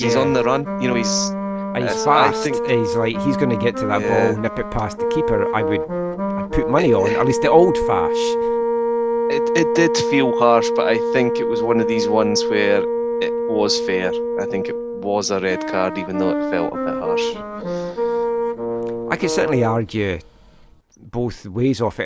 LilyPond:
\new Staff \with { instrumentName = "bassoon" } { \time 4/4 \tempo 4 = 97 ais4 g2 a4 | ais4 g4 c'8 ais8 gis4 | ais4 dis8 f8 g8 dis8 ais4~ | ais1~ |
ais1~ | ais1~ | ais4 dis'4 d'4 c'8 ais8 | gis8 f8 ais4 ais,4 dis4 | }